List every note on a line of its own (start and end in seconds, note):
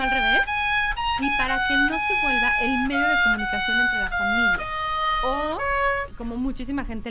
0.00 0.46 G5
0.46 0.94 G#5
0.96 1.20 A#5
1.22 1.46 G#5
1.47 1.91 F#5
1.91 2.88 G#5
2.91 3.37 F5
3.37 4.10 F#5
4.10 4.58 F5
4.58 5.54 D#5
5.58 6.06 C#5